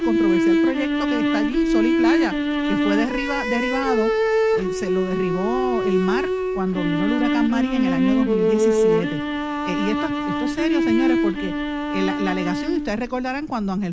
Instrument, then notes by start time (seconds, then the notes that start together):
viola
0.00 E4
0.73 D4
1.53 E4
2.30 D4
3.07 B4
3.83 A4
4.61 F#4
6.74 D4
7.49 C4
8.26 A3
9.02 D4
10.57 E4
11.34 D4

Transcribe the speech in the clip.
controversial proyecto que está allí, Sol y Que fue derribado, eh, se lo derribó el mar cuando vino el huracán María en el año 2017. Eh, y esto, esto es serio, señores, porque la, la, alegación, y ustedes recordarán cuando Ángel